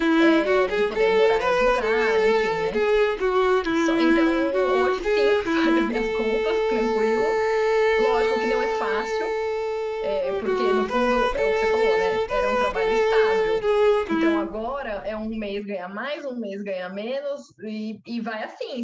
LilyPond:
\new Staff \with { instrumentName = "violin" } { \time 4/4 \tempo 4 = 132 e'4 fis'8 gis'8 a'4 b'4 | a'2 gis'4 fis'4 | e'2 fis'4 gis'4 | e'4 a'2.~ |
a'1~ | a'2~ a'8 g'8 fis'4 | b'4 a'2 b'4 | a'2 gis'4 e'4 | }